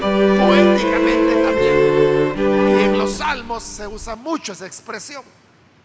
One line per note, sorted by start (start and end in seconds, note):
0.00 0.79 G3
0.00 0.39 G4
0.00 1.53 B4
0.00 0.78 D5
0.40 0.79 F4
0.79 1.56 A3
0.79 1.56 E4
0.79 2.36 C5
1.53 2.34 D3
1.53 2.33 F#4
1.53 2.31 A4
2.34 3.12 G3
2.34 3.12 D4
2.34 3.14 G4
2.34 3.14 B4